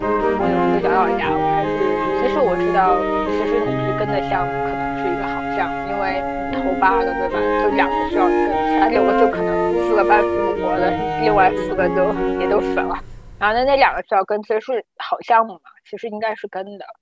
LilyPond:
<<
  \new Staff \with { instrumentName = "flute" } { \time 4/4 \tempo 4 = 148 c''8 ais'8 gis'4 ais'2 | c''2 cis''4 dis''4 | c''8 cis''8 dis''4 f''2~ | f''1~ |
f''4 g''4 gis''4 ais''4 | gis''4 g''4 f''4 dis''4 | d''2 dis''8 f''8 fis''4 | b'4 cis''4 ais'2 | }
  \new Staff \with { instrumentName = "flute" } { \time 4/4 dis'4 f'4 dis'8 f'8 g'4 | gis'2. ais'4 | gis'1~ | gis'1~ |
gis'4 ais'4 c''4 gis'4 | ais'2 c''4 a'4 | ais'1~ | ais'8 gis'16 fis'16 gis'4 fis'2 | }
  \new Staff \with { instrumentName = "viola" } { \time 4/4 gis8 ais8 c'4 ais4 dis'4~ | dis'2 f'4 dis'4~ | dis'2 cis'2~ | cis'1~ |
cis'2 dis'4 cis'8 dis'8 | f'4 dis'4 c'4 f'4~ | f'2 dis'2~ | dis'4 cis'2. | }
  \new Staff \with { instrumentName = "tuba" } { \time 4/4 gis8 g8 f4 g4 dis4 | gis4 g4 f4 g4 | gis4 c4 cis2~ | cis2. cis'4 |
c'4 ais4 gis4 cis'4 | d'4 dis'4 a4 f4 | ais4. gis8 fis8 f8 dis4 | gis8 fis8 f4 fis2 | }
>>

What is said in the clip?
我有时候都咬咬牙，我还是即使我知道，其实你去跟的项目可能是一个好项目，因为你投八个对吧？就两个需要你跟，其他六个就可能四个半死不活的，另外四个就也都死了。然后那那两个需要跟，其实是好项目嘛，其实应该是跟的。